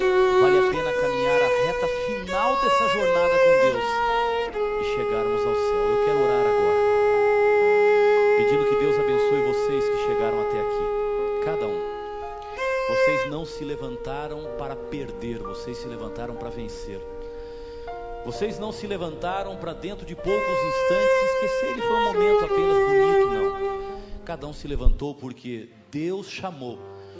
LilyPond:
\new Staff \with { instrumentName = "violin" } { \time 4/4 \tempo 4 = 80 fis'4 b'2 cis''4 | c''4 ais'4 gis'2~ | gis'1~ | gis'1~ |
gis'8. c''4 ais'2~ ais'16~ | ais'1~ | ais'2. c''4~ | c''4 ais'8 gis'8 g'2 | }